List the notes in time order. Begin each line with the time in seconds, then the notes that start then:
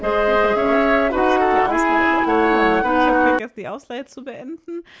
0.00 G#3 G#4 C5 D#5
0.55 C#4 C#5 E5
1.11 D#4 F#4 B4 F#5
1.39 A4
1.67 E4 G#4 G#5
2.25 A3 C#5 F#5
2.82 B3 D#4 B4
3.13 F#4